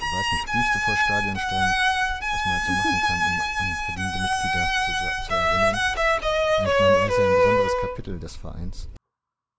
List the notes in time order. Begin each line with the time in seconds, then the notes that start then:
0.00 A#5
0.47 G#5
1.34 F#5
2.21 G#5
3.96 F#5
5.29 E5
5.73 F#5
5.96 E5
6.22 D#5
6.65 C#5
7.08 B4